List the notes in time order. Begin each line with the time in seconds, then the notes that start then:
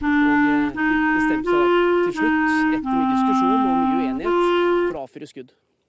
0.01 D4
0.73 D#4
1.43 F4
2.13 D#4
2.81 C4
4.22 F4